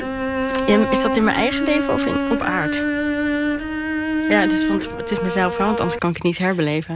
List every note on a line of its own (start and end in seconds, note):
0.00 1.20 C4
1.20 2.40 C#4
2.42 3.59 D4
3.59 4.79 D#4
4.82 5.99 A#3